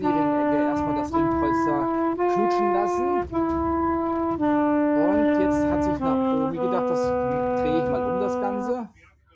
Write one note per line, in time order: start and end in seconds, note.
0.00 1.10 D4
1.10 2.15 E4
2.15 3.24 F4
3.29 4.37 E4
4.37 5.98 D4
5.98 6.53 C4
6.54 8.72 B3